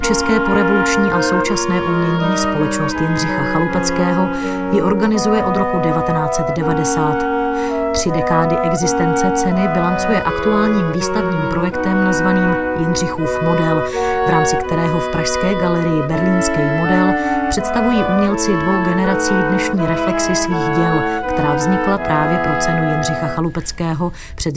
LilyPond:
<<
  \new Staff \with { instrumentName = "flute" } { \time 4/4 \tempo 4 = 82 ais'4. c''8 cis''4 dis''8 cis''8 | b'2 ais'4 dis''4~ | dis''8 e''8 fis''4. e''8 dis''8 e''8 | fis''4 e''8 dis''8 cis''2 |
b'2 dis''4 fis''4 | dis''2 e''4 fis''4 | e''8 d''8 cis''4 b'4 e''4 | fis''2 e''2 | }
  \new Staff \with { instrumentName = "oboe" } { \time 4/4 f'2 ais'2 | gis'2 fis'2~ | fis'1~ | fis'4 b'2 ais'4 |
fis'2 b'4 cis''4 | b'2 a'2 | b'4 a'4 fis'4 b'8 gis'8 | cis''4 b'8 a'8 gis'2 | }
  \new Staff \with { instrumentName = "clarinet" } { \time 4/4 cis'4. dis'8 f'4 dis'4~ | dis'4 cis'2 b4~ | b4 cis'2 b4 | cis'4 b4 gis'4 fis'8 e'8 |
dis'2 fis'2~ | fis'2 e'4 d'8 cis'8 | b4 e'4 dis'4 e'4~ | e'4 dis'4 b2 | }
  \new Staff \with { instrumentName = "bassoon" } { \time 4/4 ais2~ ais8 gis8 g4 | gis8 fis8 f4 fis4 b4~ | b4 ais2 b4 | ais4 gis8 fis8 e4 fis4 |
b,2 b4 ais4 | b2 cis'4 d'4 | gis4 a2 gis4 | a4 b4 e2 | }
>>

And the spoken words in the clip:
české porevoluční a současné umění, společnost Jindřicha Chalupeckého, ji organizuje od roku 1990. Tři dekády existence ceny bilancuje aktuálním výstavním projektem nazvaným Jindřichův model, v rámci kterého v Pražské galerii Berlínský model představují umělci dvou generací dnešní reflexy svých děl, která vznikla právě pro cenu Jindřicha Chalupeckého před